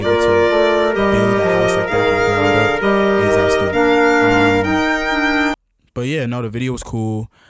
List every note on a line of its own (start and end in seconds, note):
0.00 0.49 A#3
0.00 0.92 F4
0.00 5.54 A#4
0.00 0.93 D5
0.49 0.95 A3
0.92 1.41 G3
0.92 1.84 G4
0.92 1.87 D#5
1.42 1.88 F3
1.87 2.33 D#3
1.87 2.79 G#4
1.87 2.79 F5
2.33 2.80 D3
2.80 3.24 G3
2.80 3.71 G4
2.80 3.72 D#5
3.24 3.70 D#3
3.71 4.64 A#3
3.71 4.62 D4
3.71 4.63 F5
4.62 5.08 D#4
4.62 5.54 D#4
4.62 5.54 G5
5.09 5.54 D4